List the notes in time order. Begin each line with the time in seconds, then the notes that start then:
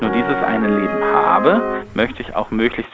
0.00 F#3 C#4 A#4 F#5
0.60 G#3 G#4 D#5
1.23 C4
1.55 F#4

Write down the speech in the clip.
nur dieses eine Leben habe, möchte ich auch möglichst